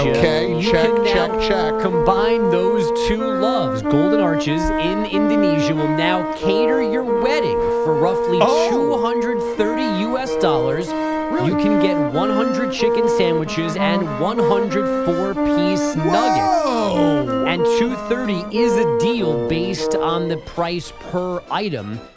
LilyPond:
\new Staff \with { instrumentName = "bassoon" } { \time 4/4 \tempo 4 = 94 ais,4 ais4 a4 ais4~ | ais4 c'4 d'4 dis'4 | d'4 dis'4 dis4 ais4~ | ais2. dis'4 |
dis4 dis'4 d'4 c'4 | ais4 gis8 g8 gis8 ais8 c'4 | d'4 dis'4. d'8 c'8 ais8 | gis4 ais4 ais,4 dis4 | }